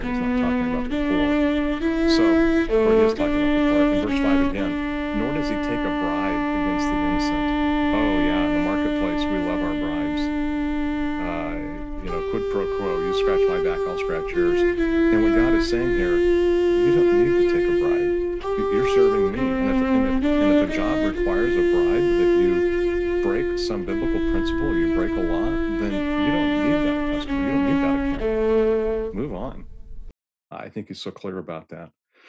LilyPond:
\new Staff \with { instrumentName = "viola" } { \time 4/4 \tempo 4 = 66 b4 d'4 e'4 a8 d'8~ | d'8 cis'8 d'2.~ | d'1~ | d'4~ d'16 g'2~ g'8 f'16~ |
f'16 e'4 f'2~ f'8.~ | f'16 g'4 c'4 d'8 dis'8 f'8.~ | f'2~ f'16 e'4.~ e'16~ | e'8 d'4. cis'4 a4 | }